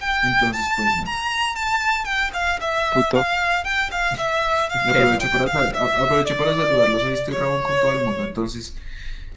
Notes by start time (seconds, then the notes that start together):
0.00 G5
0.52 A5
1.05 A#5
1.55 A5
2.04 G5
2.33 F5
2.60 E5
3.14 F5
3.64 G5
3.91 F5
4.17 E5
4.69 F5
5.19 G5
5.46 F5
5.74 E5
6.25 D5
7.31 C#5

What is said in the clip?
Entonces, pues nada. Puto. Aprovecho para, aprovecho para saludarlos. Hoy estoy rabón con todo el mundo. Entonces,